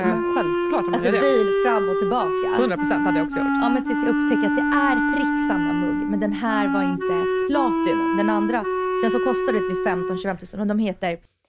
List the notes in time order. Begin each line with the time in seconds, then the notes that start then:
0.00 F4
1.07 G4
2.15 F#4
2.74 D4
3.28 C#4
3.82 D4
6.44 C#4
6.97 F#4
7.50 E4
8.60 F#4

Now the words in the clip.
Eh, självklart man alltså gör det. bil fram och tillbaka. 100% hade jag också gjort. Ja, men tills jag upptäcker att det är prick samma mugg, men den här var inte Platinum. Den andra, den som kostade vid 15-25 000, och de heter